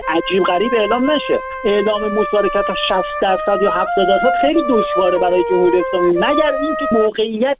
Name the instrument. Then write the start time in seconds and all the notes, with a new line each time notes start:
flute
0.01 C5
1.94 D5
3.24 D#5
3.86 F5
4.53 D5
5.15 A#4
5.78 C5
6.14 D5
6.43 D#5